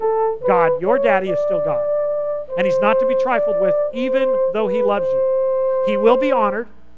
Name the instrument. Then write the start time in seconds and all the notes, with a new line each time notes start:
horn
0.00 A4
0.41 B4
0.83 C#5
1.25 D5
2.48 C5
3.30 D5
3.93 C5
4.55 B4
4.94 C5